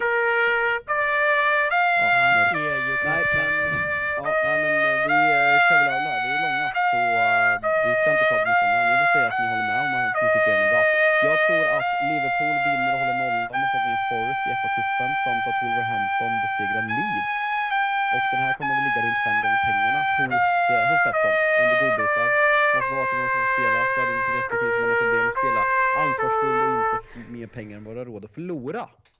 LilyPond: \new Staff \with { instrumentName = "trumpet" } { \time 4/4 \tempo 4 = 71 ais'4 d''4 f''4 d''4~ | d''4 dis''4 f''4 fis''4 | f''4 dis''4 f''4 fis''4 | dis''2 f''2 |
g''1 | gis''4 g''4 gis''4 g''4 | f''4 dis''4 d''4 c''4~ | c''4 ais'4 c''4 a'4 | }